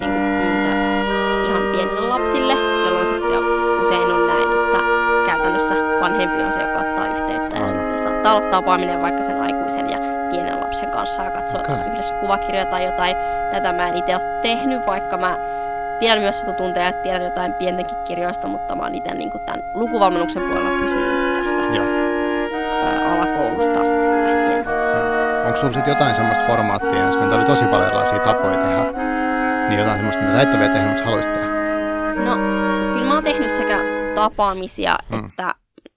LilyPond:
<<
  \new Staff \with { instrumentName = "flute" } { \time 4/4 \tempo 4 = 56 f''4 dis''2 d''4~ | d''4 g''2 dis''4 | f''1~ | f''1~ |
f''2. gis''4~ | gis''4 fis''4 f''4 dis''4 | f''4 fis''4 dis''8 e''8 fis''4 | e''4 dis''4 cis''4 b'4 | }
  \new Staff \with { instrumentName = "oboe" } { \time 4/4 ais'2 c''4 ais'4~ | ais'2. gis'4~ | gis'1~ | gis'1~ |
gis'2. cis''8 b'8 | ais'2~ ais'8 gis'8 fis'4 | gis'4 fis'2 gis'4~ | gis'2 ais'4 gis'4 | }
  \new Staff \with { instrumentName = "clarinet" } { \time 4/4 d'4 g'4 f'2~ | f'4 dis'2. | cis'1~ | cis'1~ |
cis'2~ cis'8 dis'8 f'4~ | f'4 dis'4 d'4 ais4 | b4 cis'4 b8 cis'8 dis'4 | cis'4 dis'2. | }
  \new Staff \with { instrumentName = "bassoon" } { \time 4/4 g2 a4 ais4~ | ais4 dis4 dis'4 c'4 | cis'2 cis2~ | cis1~ |
cis2. cis'4 | d'4 dis'4 ais4 dis4 | gis4 ais4 b4 c'4 | cis'4 gis4 g4 gis4 | }
>>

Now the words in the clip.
niin kuin pyyntö ihan pienille lapsille, jolloin sitten se usein on näin, että käytännössä vanhempi on se, joka ottaa yhteyttä ja Aivan. sitten saattaa olla tapaaminen vaikka sen aikuisen ja pienen lapsen kanssa ja katsotaan Okei. yhdessä kuvakirjoja tai jotain. Tätä mä en itse ole tehnyt, vaikka mä pidän myös satutunteja ja tiedän jotain pientenkin kirjoista, mutta mä oon itse niin tämän lukuvalmennuksen puolella pysynyt tässä Joo. alakoulusta lähtien. Joo. Onko sulla sitten jotain semmoista formaattia, koska oli tosi paljon erilaisia tapoja tehdä, niin jotain semmoista, mitä sä et ole vielä tehnyt, mutta haluaisit tehdä? No, kyllä mä oon tehnyt sekä tapaamisia Mm. että